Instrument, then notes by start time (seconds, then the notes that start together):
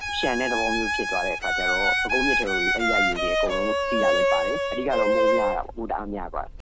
violin
0.00 G#5
1.41 F#5
2.09 G#5
2.46 F#5
2.79 F5
3.16 D#5
3.49 C#5
4.90 C5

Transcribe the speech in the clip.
ရှန်တဲ့သဘောမျိုးဖြစ်သွားတဲ့အခါကျတော့ပဲခူးမြစ်ထဲကိုအဲ့ဒီအရေးကြီးအကုန်လုံးစီးရလဲပါတယ်အဓိကတော့မိုးများတာပေါ့မိုးတအားများသွား